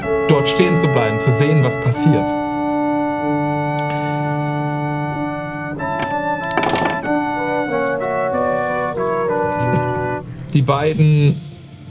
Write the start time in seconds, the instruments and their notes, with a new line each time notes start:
0.00 tuba A3, trombone C#4, horn A4, trumpet E5
1.92 trombone D4, tuba D4, trumpet F#5
3.19 tuba D3
5.12 tuba D4
5.77 tuba C#4, trombone E4, trumpet A5
6.09 trombone D4
6.39 trombone E4
7.02 trombone D4, tuba D4, trumpet F#5
7.35 horn B4
7.67 tuba A#3, trombone C#4, horn C#5
7.99 trombone F#4, trumpet E5
8.31 tuba B3, trumpet D5
8.65 horn B4
8.92 tuba F#3, trombone E4, horn A#4, trumpet C#5
9.28 trombone D4, trumpet B4
9.58 tuba B2, horn F#4